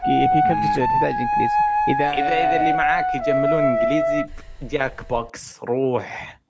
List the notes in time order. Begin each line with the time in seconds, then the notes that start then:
0.00 F#5
0.50 G#5
0.79 A5
1.04 G#5
2.12 F#5
3.19 E5